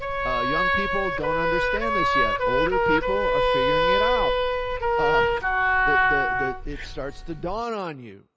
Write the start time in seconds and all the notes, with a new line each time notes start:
0.00 C#5
1.22 B4
1.80 C#5
2.39 B4
2.71 A#4
3.01 B4
4.80 A#4
5.41 F#4